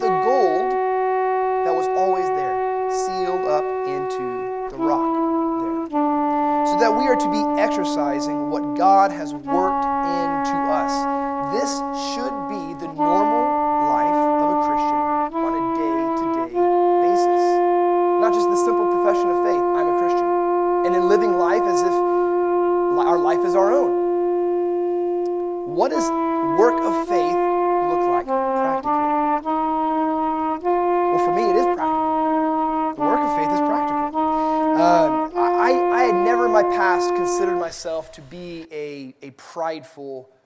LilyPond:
\new Staff \with { instrumentName = "saxophone" } { \time 4/4 \tempo 4 = 51 fis'1 | e'4 d'2. | cis'2. d'4~ | d'4 e'4 f'2~ |
f'1~ | f'2 e'4 f'4 | c'8 d'8 dis'4 f'4 dis'4 | d'4 dis'4 f'2 | }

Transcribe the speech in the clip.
the gold that was always there, sealed up into the rock there. So that we are to be exercising what God has worked into us. This should be the normal life of a Christian on a day to day basis. Not just the simple profession of faith, I'm a Christian, and in living life as if our life is our own. What does work of faith look like practically? Well, for me, it is practical. The work of faith is practical. Um, I, I had never in my past considered myself to be a, a prideful